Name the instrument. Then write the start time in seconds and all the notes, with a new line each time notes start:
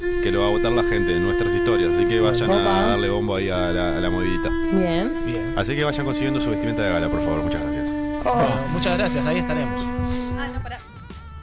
viola
0.00 F4
3.53 E4
5.87 D4
8.23 B3